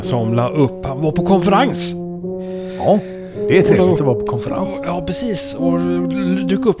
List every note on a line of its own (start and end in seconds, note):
0.02 1.12 F#3
1.12 2.21 F3
2.21 3.32 F#3
3.34 4.45 G#3
4.46 5.58 C#4
5.58 6.67 C4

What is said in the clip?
som la upp, han var på konferens. Ja, det är trevligt att vara på konferens. Ja, precis. Och dök upp